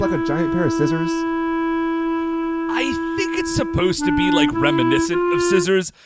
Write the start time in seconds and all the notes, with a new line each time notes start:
0.00 E4
3.97 D4
4.51 E4
5.09 F4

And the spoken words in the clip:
like a giant pair of scissors. I think it's supposed to be like reminiscent of scissors.